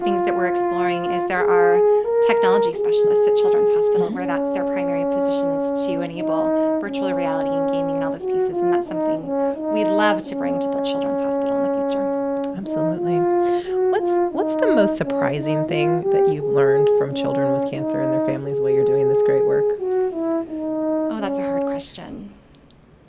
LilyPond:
\new Staff \with { instrumentName = "horn" } { \time 4/4 \tempo 4 = 88 f'2 gis'4 ais'4 | gis'2 cis'2~ | cis'4 dis'4 cis'2 | fis'8 f'8 dis'8 cis'8 dis'4 cis'4~ |
cis'2~ cis'8 dis'8 f'4 | fis'8 f'8 dis'4 cis'8 dis'8 f'8 g'8 | gis'4 cis'4 dis'4 gis'4~ | gis'4 fis'8 e'8 dis'4 cis'4 | }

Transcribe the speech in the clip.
things that we're exploring. Is there are technology specialists at Children's Hospital where that's their primary position is to enable virtual reality and gaming and all those pieces, and that's something we'd love to bring to the Children's Hospital in the future. Absolutely. What's what's the most surprising thing that you've learned from children with cancer and their families while you're doing this great work? Oh, that's a hard question.